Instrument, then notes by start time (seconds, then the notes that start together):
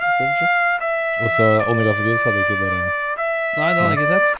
trumpet
0.00 F5
0.80 E5
1.58 D5
3.17 E5
3.95 D5